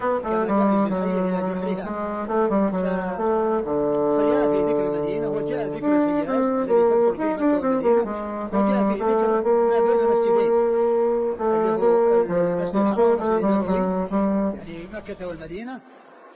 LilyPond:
\new Staff \with { instrumentName = "bassoon" } { \time 4/4 \tempo 4 = 132 b8 a8 g4 fis2 | gis4 a8 g8 fis4 a4 | d1~ | d8. d'4 c'4 ais4 dis'16~ |
dis'16 d'8 c'8 ais8 gis4 g4 a16~ | a8. ais2.~ ais16~ | ais4 a4 ais4 f4 | g8 ais8 a8 g8 fis4 g4 | }